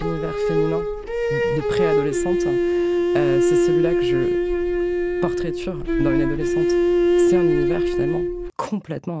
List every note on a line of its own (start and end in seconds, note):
0.00 1.04 G#4
1.07 1.60 A#4
1.60 2.11 G#4
2.11 5.83 F4
5.86 6.39 E4
6.39 8.50 F4